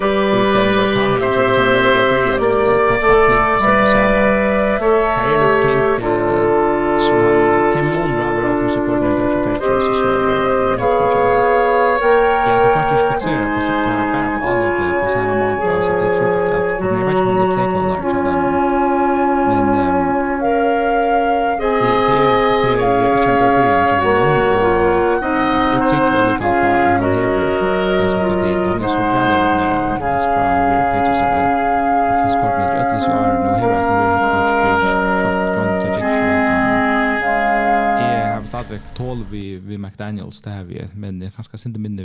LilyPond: <<
  \new Staff \with { instrumentName = "flute" } { \time 4/4 \tempo 4 = 50 d''4 e''4 d''4 e''4~ | e''4 d''2. | dis''4 f''4 g''4 gis''4~ | gis''2 ais''4 gis''4~ |
gis''4 f''4 gis''4 f''4 | fis''2 f''8 dis''4. | fis''4 f''2.~ | f''4 dis''2 f''4 | }
  \new Staff \with { instrumentName = "oboe" } { \time 4/4 b'4 c''4 d''2 | cis''4 a'2~ a'8 b'8 | c''4 cis''2 c''4 | cis''1~ |
cis''2 dis''4 cis''4~ | cis''4 dis''8 c''8 gis'8 ais'4. | c''4 gis'2. | ais'2 gis'2 | }
  \new Staff \with { instrumentName = "clarinet" } { \time 4/4 g'2~ g'8 a'8 b'4 | a'8 g'8 f'2. | g'4 gis'4 ais'4 dis'4 | f'8 fis'8 gis'4 fis'4 f'4~ |
f'4 ais'4 gis'2 | fis'8 f'8 dis'4 f'8 fis'4 f'8 | dis'4 cis'2.~ | cis'2 c'4 gis4 | }
  \new Staff \with { instrumentName = "bassoon" } { \time 4/4 g4 c'4 ais8 a8 g4 | a4 d2 d'4 | c'4 b4 ais4 gis4 | cis4 f4 fis4 cis'4~ |
cis'2 c'4 cis'4 | ais4 c'4 cis'4 fis4 | gis4 cis2 cis'8 c'8 | ais8 gis8 fis4 gis4 cis4 | }
>>